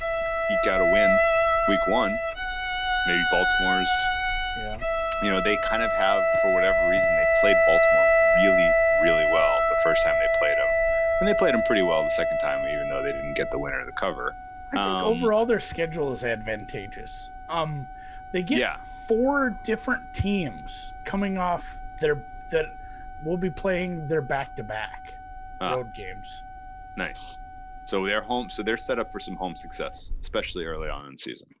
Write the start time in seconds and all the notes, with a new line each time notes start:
0.00 E5
2.34 F#5
4.80 E5
13.77 F#5